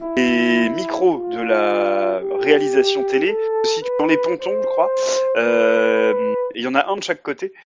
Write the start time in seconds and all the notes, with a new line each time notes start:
0.00 E4
1.13 F4
2.19 G4
3.27 A4
3.81 B4
4.39 C5
5.42 B4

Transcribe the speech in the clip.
les micros de la réalisation télé se situent dans les pontons, je crois. Euh, Il y en a un de chaque côté.